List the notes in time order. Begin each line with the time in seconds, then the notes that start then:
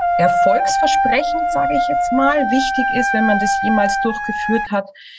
0.00 F5
0.58 G5
1.18 F5
2.33 G5
4.07 G#5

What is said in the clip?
erfolgsversprechend, sage ich jetzt mal. Wichtig ist, wenn man das jemals durchgeführt hat,